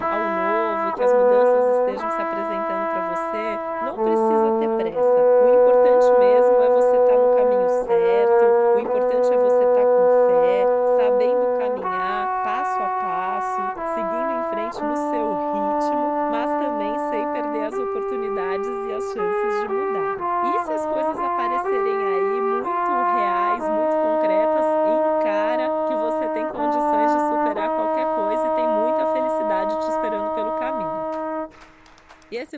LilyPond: \new Staff \with { instrumentName = "trombone" } { \time 4/4 \tempo 4 = 61 e'4 b4 e'2 | a4 b2. | ais4 b2. | fis'2 e'4 d'4~ |
d'2 g'4. gis'8 | g'8 f'8 dis'8 f'8 g'4 f'4 | dis'2. d'4 | dis'1 | }